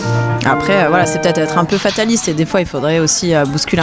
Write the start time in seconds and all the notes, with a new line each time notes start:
0.00 A#2 D4 F4 A#4
0.43 D3 F4 A#4 F5
0.84 D#3 D#4 G5